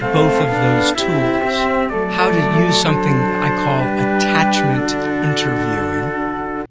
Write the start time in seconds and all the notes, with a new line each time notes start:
0.00 A3 C4 A4 F5
0.47 B3 D4
0.93 C4 E4 G4 E5
1.43 C4
1.88 F#3 A3 A4 D5
2.84 D4 C5
3.79 G3 G4 B4
4.76 D3 F#4 A4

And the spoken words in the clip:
both of those tools how to use something I call attachment interviewing